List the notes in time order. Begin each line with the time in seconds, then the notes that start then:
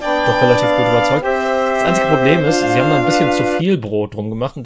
0.00 B3 D4 D5 G5
0.61 F5
1.20 C4 G4 C5 E5
2.44 D4 F4 F5
3.03 B4